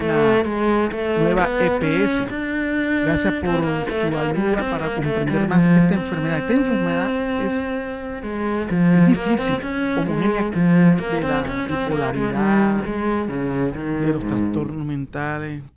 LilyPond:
\new Staff \with { instrumentName = "cello" } { \time 4/4 \tempo 4 = 131 a4 gis4 a4 b4 | cis'4 d'2~ d'8 c'8 | ais8 a8 ais8 g8 c'8 ais8 a8 g8 | f4 c'2.~ |
c'2 gis4 f4 | ais8 c'8 cis'4 gis4 f4 | ais8 c'8 cis'8 c'8 ais8 gis8 g4 | gis4 cis4 dis4 gis,4 | }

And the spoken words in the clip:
en la nueva EPS. Gracias por su ayuda para comprender más esta enfermedad. Esta enfermedad es, es difícil, homogénea de la bipolaridad, de los trastornos mentales,